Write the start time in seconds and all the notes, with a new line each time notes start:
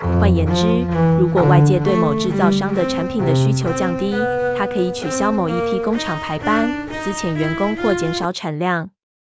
0.01 F2
0.49 F3
0.93 E3
1.41 D3
1.85 A3
2.31 G3
2.75 C4
3.20 C3
3.67 C4
4.11 B3
5.05 C4
5.47 A#3
5.94 D#4
6.42 D4
6.90 D#4
7.35 E4
7.76 F4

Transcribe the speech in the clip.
换言之，如果外界对某制造商的产品的需求降低，它可以取消某一批工厂排班、资遣员工或减少产量。